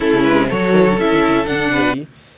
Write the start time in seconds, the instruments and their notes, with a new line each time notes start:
0.00 cello A3, viola C#4, violin E4 A4
0.24 cello G#3, violin B4
0.49 cello F#3, viola F#4, violin A4 C#5
0.98 cello C#4, viola E4, violin E5
1.45 viola D4, cello D4, violin F#5
1.71 violin B4